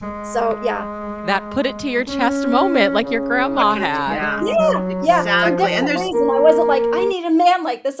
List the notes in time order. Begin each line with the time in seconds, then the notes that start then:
0.00 G#3
2.06 C#4
3.01 C#3
4.06 G#3
4.57 F#3
5.06 F3
6.12 A#3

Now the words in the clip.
So yeah, that put it to your chest moment like your grandma had. yeah. yeah, yeah. Exactly. and there's reason I wasn't like, I need a man like this.